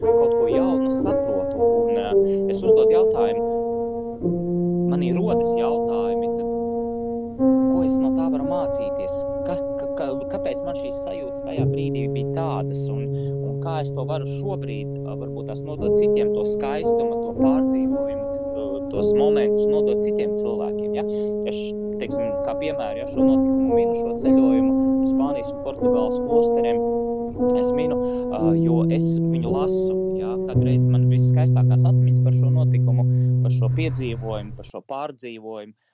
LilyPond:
\new Staff \with { instrumentName = "tuba" } { \time 4/4 \tempo 4 = 57 ais8 c'8 cis'8 ais8 g8 a8 ais4 | f4 ais2 c'4 | cis'2. cis4~ | cis2. gis4 |
ais8 c'8 cis'4 gis2~ | gis4 cis'4 c'8 ais8 c'4 | cis'8 b8 ais4 b4 e4 | fis4 b,2. | }